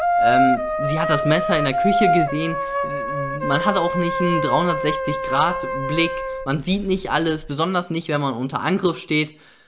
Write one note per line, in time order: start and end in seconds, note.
0.00 0.56 F5
0.56 1.69 D#5
1.70 2.27 F5
2.27 3.39 C#5
3.39 6.50 C5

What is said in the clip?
Ähm, sie hat das Messer in der Küche gesehen. Man hat auch nicht einen 360-Grad-Blick. Man sieht nicht alles, besonders nicht, wenn man unter Angriff steht.